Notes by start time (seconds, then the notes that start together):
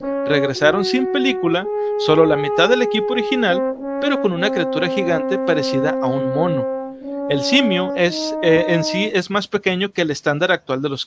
0.00 C#4
0.54 F#4
1.60 G#4
3.47 C4
3.76 C#4
4.31 C4
7.01 C#4
8.04 D#4